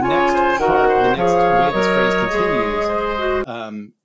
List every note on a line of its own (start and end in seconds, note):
0.00 0.58 C#3
0.00 0.57 F4
0.00 0.31 C#5
0.00 0.58 G#5
0.33 0.59 C5
0.58 1.15 D#3
0.58 1.15 F#4
0.58 0.88 A#4
0.58 1.15 F#5
0.88 1.17 C5
1.15 1.72 F3
1.15 1.72 G#4
1.15 2.87 C#5
1.15 1.70 F5
1.70 2.30 F#3
1.70 2.29 A#4
1.70 3.42 D#5
2.29 3.44 G#3
2.29 3.15 G#4
2.87 3.44 C5
3.17 3.44 F#4